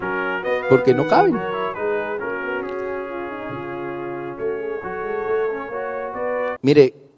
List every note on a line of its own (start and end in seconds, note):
0.00 0.44 F#3
0.00 0.41 C#4
0.00 0.85 F#4
0.00 0.44 A#4
0.41 1.29 B3
0.41 0.87 B3
0.41 0.62 D#5
0.62 0.84 F5
0.85 1.09 D#3
0.85 1.28 B4
0.85 1.30 F#5
1.11 1.32 E3
1.31 1.75 F#3
1.31 1.52 F#4
1.31 1.75 A#4
1.31 1.74 C#5
1.52 1.74 E4
1.74 2.20 G#3
1.74 2.18 D#4
1.74 2.21 G#4
1.74 2.18 B4
2.18 2.42 A#3
2.18 4.80 C#4
2.18 3.09 F#4
2.18 2.62 A#4
2.42 2.60 B3
2.60 3.48 C#4
2.60 4.37 G#4
3.09 3.29 F4
3.29 3.51 D#4
3.49 4.36 C#3
3.49 4.38 F4
4.37 4.81 A3
4.37 4.59 F#4
4.37 6.13 C#5
4.59 4.81 G#4
4.82 5.01 F#3
4.82 5.49 F#4
4.82 5.69 A4
5.01 5.23 G#3
5.27 5.68 A3
5.49 5.71 C#4
5.68 6.12 A#3
5.68 6.56 F#4
5.68 6.12 C#5
6.12 6.56 B3
6.12 6.56 B4
6.12 6.56 D5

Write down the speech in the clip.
Porque no caben. Mire,